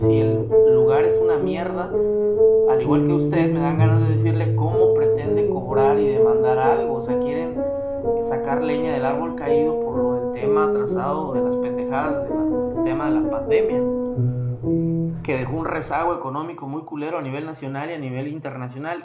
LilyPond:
\new Staff \with { instrumentName = "tuba" } { \time 4/4 \tempo 4 = 127 a,4 a2 fis4 | gis4 a4 d4 e4 | a,2 a4 gis8 fis8 | gis4 a4 ais4 b4 |
cis'4 ais4 b2 | ais4 b4 gis4 fis4 | b4. cis'8 dis'8 b8 e'8 dis'8 | cis'8 a8 b4 b,4 e4 | }